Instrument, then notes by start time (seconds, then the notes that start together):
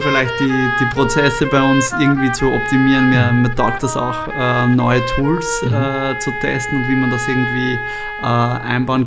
oboe
0.00 C5
0.23 A#4
0.48 G#4
0.95 A#4
1.43 C5
1.90 F4
2.15 G4
2.37 G#4
3.56 G4
3.81 D#4
4.28 G#4
4.78 C5
5.22 A#4
5.71 G#4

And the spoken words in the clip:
vielleicht die, die Prozesse bei uns irgendwie zu optimieren. Mir, mhm. mir taugt das auch, äh, neue Tools mhm. äh, zu testen und wie man das irgendwie äh, einbauen